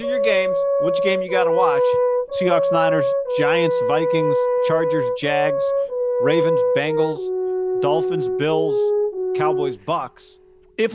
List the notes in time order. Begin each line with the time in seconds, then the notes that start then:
0.00 C#5
1.28 B4
2.28 C#5
3.25 B4
5.22 C#5
5.88 B4
6.84 A#4
7.15 F#4
8.47 G#4
9.12 F#4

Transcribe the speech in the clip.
are your games. Which game you got to watch? Seahawks, Niners, Giants, Vikings, Chargers, Jags, Ravens, Bengals, Dolphins, Bills, Cowboys, Bucks. If